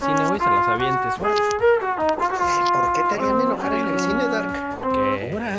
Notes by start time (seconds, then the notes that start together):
0.01 C#4
0.39 F4
0.79 F#4
1.23 G#4
1.60 A#4
1.81 F#4
1.97 D#4
2.19 F4
2.30 F#4
2.39 F4
3.18 C4
3.60 C#4
4.81 C4